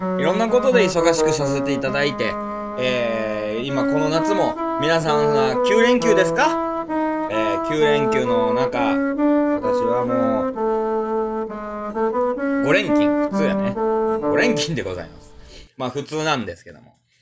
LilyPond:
\new Staff \with { instrumentName = "bassoon" } { \time 4/4 \tempo 4 = 131 fis4 gis8 fis8 e8 dis8 cis4 | gis1 | cis'4 dis'4 e'4 a4 | b4 e4 e'4 dis'4 |
e'4 a4 b4 cis'4 | d'4 b4 c'4 a4~ | a4 gis4 a8 b8 cis'4 | d'4 g4 a4 d4 | }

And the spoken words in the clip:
いろんなことで忙しくさせていただいて、えー今この夏も皆さんは9連休ですか？えー9連休の中、私はも う、5連勤、普通やね。5連勤でございます。まあ普通なんですけども。